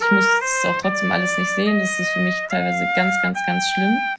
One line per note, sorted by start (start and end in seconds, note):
0.00 0.40 A#4
0.40 0.82 C5
0.83 1.65 D5
1.65 2.48 D#5
2.49 3.33 F5
3.34 4.16 G5